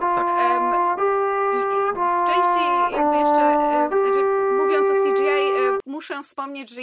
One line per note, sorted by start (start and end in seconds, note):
0.00 0.97 F4
0.97 1.94 G4
1.94 2.91 F4
2.96 3.90 D4
3.90 5.80 G4